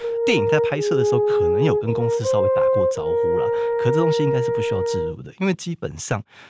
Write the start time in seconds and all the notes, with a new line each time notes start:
0.00 A#4
0.72 G#4
1.85 A#4
2.22 C5
2.95 A#4